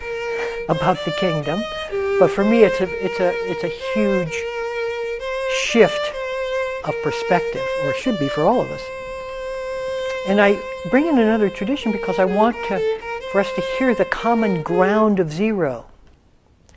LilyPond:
\new Staff \with { instrumentName = "violin" } { \time 4/4 \tempo 4 = 127 ais'4. c''8 d''4 dis''4 | g'4 c''4 ais'2 | c''4 ais'2 c''4 | d''4 c''4. ais'4. |
c''4 d''4 c''2~ | c''1~ | c''4 ais'4 gis'8 ais'8 a'8 ais'8 | c''2 ais'4 gis'4 | }